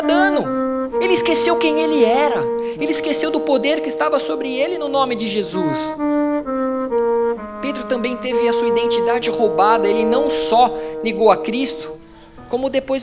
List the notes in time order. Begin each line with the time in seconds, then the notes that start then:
0.00 D4
0.42 C4
0.91 A#3
2.75 D#3
5.52 D#4
5.97 D4
6.44 C4
6.89 A#3
7.36 G#3
8.29 A#3
9.20 D#3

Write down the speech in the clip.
dano. Ele esqueceu quem ele era. Ele esqueceu do poder que estava sobre ele no nome de Jesus. Pedro também teve a sua identidade roubada. Ele não só negou a Cristo, como depois